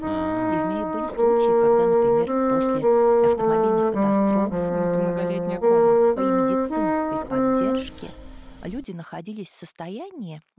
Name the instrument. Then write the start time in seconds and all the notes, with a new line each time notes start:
bassoon
0.00 D#4
1.16 A#3
2.25 C4
2.81 A#3
3.36 A3
3.93 G3
4.49 F3
5.60 A#3
6.14 C4
6.69 D#4
7.28 C4